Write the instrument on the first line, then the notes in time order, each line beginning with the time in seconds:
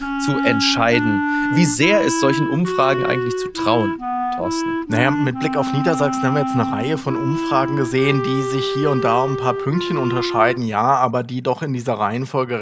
clarinet
0.00 C#4
0.89 D4
1.78 E4
2.61 F#4
3.54 E4
3.97 B3
4.40 E4
4.86 D4
5.31 C4
7.05 E4
7.95 G4
9.69 F4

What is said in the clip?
zu entscheiden. Wie sehr ist solchen Umfragen eigentlich zu trauen? Thorsten? Naja, mit Blick auf Niedersachsen haben wir jetzt eine Reihe von Umfragen gesehen, die sich hier und da um ein paar Pünktchen unterscheiden, ja, aber die doch in dieser Reihenfolge